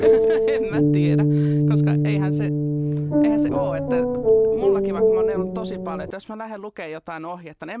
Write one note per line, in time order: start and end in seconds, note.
0.00 0.71 A3
0.71 3.11 D3
3.11 3.48 D4
3.52 3.87 C#4
3.87 4.23 B3
4.23 4.60 A3
4.61 4.97 G3
4.97 5.34 A3
5.34 6.08 F#3